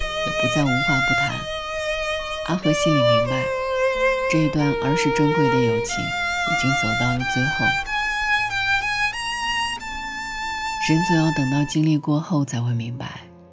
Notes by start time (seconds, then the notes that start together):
0.00 D#5
0.65 F5
1.29 D#5
2.63 D5
3.25 C5
4.59 A#4
5.88 F5
7.19 G5
7.86 G#5
8.50 G5
8.81 G#5
9.12 A#5
9.80 A5